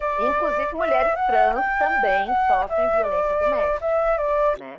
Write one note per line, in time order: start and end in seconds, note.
0.00 0.75 D5
0.77 1.15 E5
1.15 1.53 F#5
1.54 2.26 G5
2.26 2.64 F#5
2.69 3.03 E5
3.03 3.79 D5
3.80 4.17 E5
4.17 4.55 D5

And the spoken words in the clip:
Inclusive, mulheres trans também sofrem violência doméstica, né?